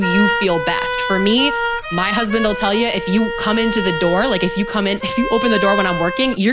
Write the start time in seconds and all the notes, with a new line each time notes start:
0.00 A#4
0.48 B4
1.36 A#4
1.82 D#5
2.29 C#5
2.48 B4
2.72 A#4
5.00 C5